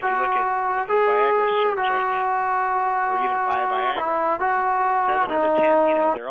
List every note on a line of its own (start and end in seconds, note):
0.02 0.88 F#4
0.88 1.76 G#4
1.76 3.96 F#4
3.96 4.40 E4
4.40 5.28 F#4
5.29 6.17 D#4